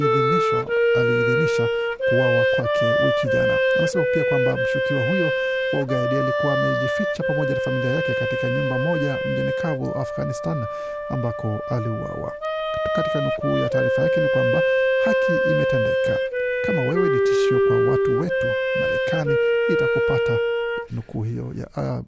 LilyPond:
\new Staff \with { instrumentName = "clarinet" } { \time 4/4 \tempo 4 = 92 a'4 ais'2 c''4 | d''4 c''4 b'4 c''4~ | c''4 d''2 c''4~ | c''2. d''4~ |
d''2. dis''4~ | dis''8 d''8 c''2.~ | c''4 b'4 g'2 | c''4. ais'2~ ais'8 | }